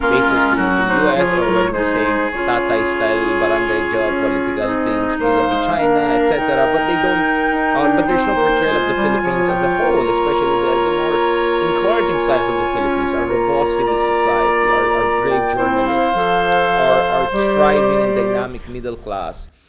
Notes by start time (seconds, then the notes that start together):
0.00 A#3 C#4 F4 A#4
0.27 G#3
0.56 F#3 F#4
0.86 D#4 C5
1.15 F3 F4 G#4 C#5
1.40 A#4
1.47 F#3
1.71 G#3 D#4 G#4 C5
2.31 C#3 F4 C#5
4.03 C#4
4.59 C4 D#4 D#5
5.19 A#3 C5 F5
5.49 G#3
5.76 A#3 D4 A#4
6.35 D#3 D#4 G5
7.50 D#4
7.80 D4
8.06 C4 C5
8.34 A#3
8.63 G#3 F4 G#5
8.96 G3
9.22 F3 C#5
9.48 G5
9.80 A#3
9.95 A#5
12.11 G#5
12.72 C#4
13.27 A#3 A#5
13.85 D5
15.29 G5
15.56 C4 E4 C5
15.86 F5
16.14 F3 A4
17.31 G3 G4 D5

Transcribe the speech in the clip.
bases to, to US or when we're saying tatay style barangay geopolitical things vis-a-vis China, etc. But they don't uh, but there's no portrayal of the Philippines as a whole, especially the, the more encouraging sides of the Philippines, our robust civil society, our, our brave journalists, our, our thriving and dynamic middle class,